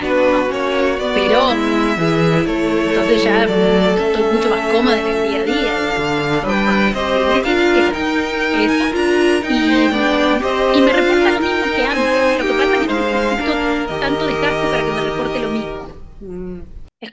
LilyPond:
<<
  \new Staff \with { instrumentName = "violin" } { \time 4/4 \tempo 4 = 121 b'4 cis''4 d''4 e''4~ | e''4 cis''2 d''4 | e''2. f''4~ | f''4 g''4 dis''4 f''4 |
g''4. gis''8 ais''4 g''4~ | g''4 dis''4 f''4 g''4 | gis''4 g''4 f''2 | dis''1 | }
  \new Staff \with { instrumentName = "violin" } { \time 4/4 fis'2. e'4 | gis'4 a'2.~ | a'1~ | a'4 b'4 c''4 ais'4~ |
ais'2.~ ais'8 c''8 | d''4 c''4. ais'4. | c''4 g'4 c''4 ais'4~ | ais'1 | }
  \new Staff \with { instrumentName = "viola" } { \time 4/4 d'4 cis'4 b2 | e'2. a4 | cis'2. d'4~ | d'2 g'4 f'4 |
dis'2 f'4 dis'4 | d'4 g'4 f'4 dis'4~ | dis'2. d'4 | g'1 | }
  \new Staff \with { instrumentName = "cello" } { \time 4/4 b4 ais4 b4 gis4 | e4 a4. g8 fis4 | a2. d'4 | d4 g4 c'4 d'4 |
dis'2 d'4 dis'4 | b4 c'4 d'4 dis'4 | c'4 ais4 gis4 ais4 | dis1 | }
>>